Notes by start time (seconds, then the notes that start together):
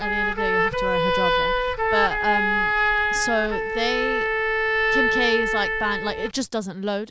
0.00 G#4
0.36 A4
0.72 B4
1.77 A4
2.09 G#4
3.50 A4